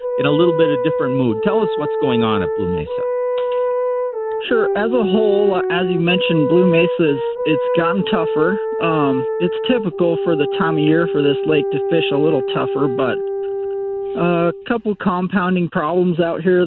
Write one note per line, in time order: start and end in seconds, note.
0.00 1.27 B4
1.27 2.85 A4
2.85 4.13 B4
4.13 4.44 A4
4.48 4.78 G4
4.78 6.05 F#4
6.06 7.02 B4
7.04 7.35 A#4
7.35 7.97 B4
7.97 9.89 A4
9.89 14.68 G4